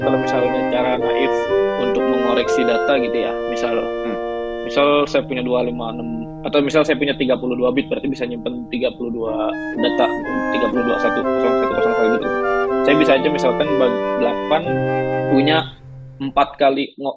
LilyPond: <<
  \new Staff \with { instrumentName = "clarinet" } { \time 4/4 \tempo 4 = 123 c''2 d''2 | dis''4 f''4 d''2~ | d''2 g''2~ | g''1~ |
g''2.~ g''8 gis''8 | ais''4 gis''4 g''4 e''4 | f''4 g''8 f''8 e''4 d''4~ | d''2 c''2 | }
  \new Staff \with { instrumentName = "flute" } { \time 4/4 g'4. a'8 ais'4 b'4 | c''2 ais'2~ | ais'1~ | ais'1~ |
ais'1~ | ais'4 c''4 d''4 c''4~ | c''4 d''4 c''4 a'4 | b'2 g'2 | }
  \new Staff \with { instrumentName = "horn" } { \time 4/4 dis'2 f'4 g'4~ | g'4 f'2.~ | f'2 dis'2~ | dis'1~ |
dis'1 | f'4 dis'4 d'4 g'4 | a'4 g'2 f'4 | d'2 dis'2 | }
  \new Staff \with { instrumentName = "tuba" } { \time 4/4 c4 c'4 ais4 g4 | c'4 a4 ais2~ | ais2 dis2~ | dis1~ |
dis2. dis'4 | d'4 c'4 b4 c'4 | a4 b4 c'4 f4 | g2 c2 | }
>>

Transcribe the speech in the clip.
kalau misalnya cara naif untuk mengoreksi data gitu ya, misal hmm. misal saya punya 256 atau misal saya punya 32 bit berarti bisa nyimpen 32 data 32 1 gitu. Saya bisa aja misalkan bagi 8 punya empat kali